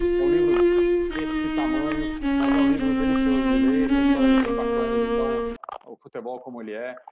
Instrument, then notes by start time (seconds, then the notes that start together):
viola
0.00 F4
1.10 D#4
2.21 C#4
2.79 C4
3.88 C#4
4.16 C4
4.44 A#3